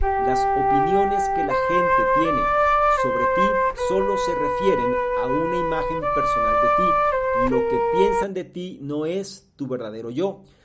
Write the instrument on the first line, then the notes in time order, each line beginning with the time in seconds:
flute
0.01 G4
1.49 C5
2.24 D5
2.97 C5
3.76 B4
6.01 D5
7.11 C5
7.50 A#4